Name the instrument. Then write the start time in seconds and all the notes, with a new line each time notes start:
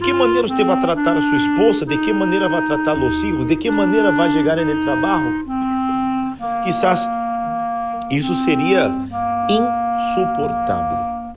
clarinet
0.00 F4
0.45 C4
0.93 D4
1.84 D#4
3.64 D4
4.53 D#4
5.44 C4
6.38 A#3
8.18 C4
9.09 A#3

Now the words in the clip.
que maneira você vai tratar a sua esposa? De que maneira vai tratar os filhos? De que maneira vai chegar no trabalho? Quizás isso seria insuportável.